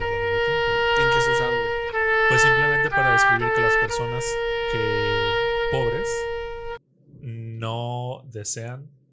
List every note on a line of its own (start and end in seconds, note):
0.00 1.92 A#4
1.92 2.89 A4
2.91 3.39 G4
3.40 3.88 A4
3.88 6.77 A#4